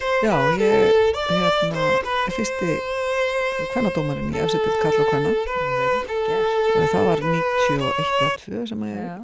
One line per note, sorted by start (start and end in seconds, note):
0.00 0.27 C5
0.30 0.58 B4
0.58 1.13 A4
1.13 1.71 D5
1.74 2.03 C5
2.03 2.29 B4
2.29 4.31 C5
4.32 5.46 A4
5.46 6.04 B4
6.07 7.20 A4
7.20 7.78 B4
7.79 8.36 C#5